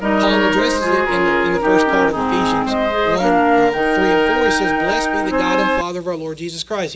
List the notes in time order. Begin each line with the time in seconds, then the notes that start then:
0.00 G3 D#4 A#4 D#5
0.28 C#5
0.53 G#3 C5
0.81 F4 G#4
0.93 F#4
1.05 C#3 F4 A#4
1.60 D#3 D#4 G4
1.86 C#4
2.11 G#2 C4 D#4 G#4
2.65 G#3 C5 D#5
2.90 G#4
3.18 A#3 D4 A#4 F5
3.72 D#3 D#4 G5
4.75 D#4
5.30 C4 C5 G#5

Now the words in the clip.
Paul addresses it in the in the first part of Ephesians 1, uh, 3 and 4. He says, Blessed be the God and Father of our Lord Jesus Christ.